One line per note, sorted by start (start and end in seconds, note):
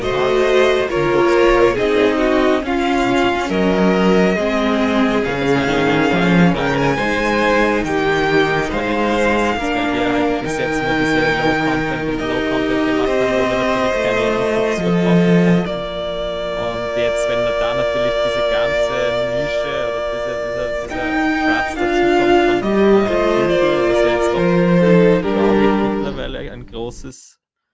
0.00 0.88 A3
0.00 0.87 F#4
0.00 0.89 C5
0.00 0.87 D#5
0.89 1.76 A#3
0.89 1.76 F4
0.89 1.73 A#4
0.89 1.77 C#5
1.73 2.63 C4
1.73 2.62 D#4
1.73 2.16 G#4
1.73 2.65 D#5
2.17 2.60 F#4
2.62 4.36 C#4
2.62 3.49 C#4
2.62 3.48 F4
2.62 3.50 F5
3.48 4.36 F#3
3.48 4.35 A#4
3.48 5.24 D#5
4.35 5.23 G#3
4.35 5.23 C4
4.35 6.52 G#4
5.23 5.66 C#3
5.23 6.97 C#4
5.23 6.54 F5
5.66 6.09 D#3
6.12 6.53 F3
6.53 6.97 C#3
6.53 6.96 A#4
6.53 6.77 G5
6.77 7.84 G#5
6.96 7.84 G#3
6.96 9.60 D#4
6.96 7.83 C5
7.84 8.70 D#3
7.84 8.68 G4
7.84 8.71 G5
8.68 9.56 G#3
8.68 9.55 C5
8.68 10.44 F5
9.56 10.43 A#3
9.56 10.43 D4
9.56 13.05 A#4
10.43 12.18 D#3
10.43 12.17 D#4
10.43 12.18 G5
12.18 13.05 D#4
12.18 13.91 G4
12.18 15.65 D#5
13.05 13.93 C4
13.05 14.79 C5
13.91 14.77 A3
13.91 20.87 F4
14.77 15.64 F3
14.77 15.65 A4
15.65 20.89 A#3
15.65 23.04 A#4
15.65 20.87 D5
20.89 21.75 D#4
20.89 21.77 D#4
20.89 21.76 G5
21.75 22.61 D4
21.75 22.62 F4
21.75 22.61 F5
22.61 23.05 G3
22.61 23.06 G4
22.61 23.48 D#5
23.05 23.50 A3
23.05 24.80 F4
23.05 23.92 C5
23.48 24.36 A#3
23.48 24.35 D5
23.94 24.80 A#4
24.36 25.23 F3
24.36 25.22 C5
24.80 25.23 D#4
24.80 25.22 A4
25.22 26.11 G3
25.22 26.10 D4
25.22 26.09 G4
25.22 26.09 A#4